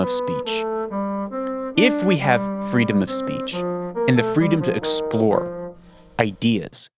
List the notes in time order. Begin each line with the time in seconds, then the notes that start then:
0.00 B3
0.44 A3
0.89 G3
1.29 C4
1.75 D4
2.20 G3
3.06 C4
3.52 F3
3.94 A#3
4.14 A3
4.39 G3
4.59 F3
4.80 D#3
5.29 F3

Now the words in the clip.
of speech. If we have freedom of speech and the freedom to explore ideas